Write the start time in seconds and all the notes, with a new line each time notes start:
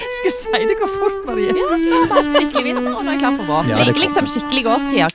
0.00 B4
0.44 A4
0.82 G4
1.28 F#4
1.68 E4
2.09 D4
2.53 B3
2.99 C#4
3.38 D4
4.63 C#4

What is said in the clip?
Skal si det går fort, Marie. Ja, nå har vi hatt skikkelig vinter, og nå er jeg klar for vår. Ja, Liker liksom skikkelige årstider.